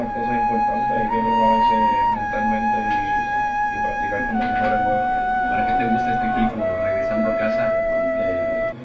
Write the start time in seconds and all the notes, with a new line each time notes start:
0.00 G#5
1.08 A#5
2.15 G#5
4.32 F#5
6.57 E5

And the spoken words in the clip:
las cosas importantes, hay que prepararse mentalmente y, y practicar como si fuera el juego. ¿Para qué te gusta este equipo regresando a casa eh,